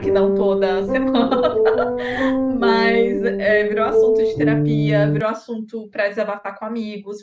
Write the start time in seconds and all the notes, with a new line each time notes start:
0.02 G3
0.87 C4
1.31 B3
1.52 A3
1.73 B3
2.17 C4
2.59 G3
3.46 G#3
3.90 A3
4.36 D3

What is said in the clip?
que não toda semana, mas é, virou assunto de terapia, virou assunto para desabafar com amigos.